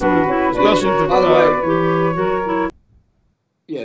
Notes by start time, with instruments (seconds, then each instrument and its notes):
0.00 tuba B3, clarinet D4, saxophone F#4, flute B4
0.26 tuba C#4, clarinet E4
0.54 tuba D4, clarinet F#4, saxophone B4
0.79 tuba C#4, saxophone A#4, flute C#5
1.08 tuba B3, saxophone B4, flute D5
1.61 tuba E3, clarinet G4, flute C#5
2.13 tuba F#3, clarinet F#4, saxophone A#4
2.45 clarinet E4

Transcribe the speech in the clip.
them in a especially if the By the uh, way, yeah,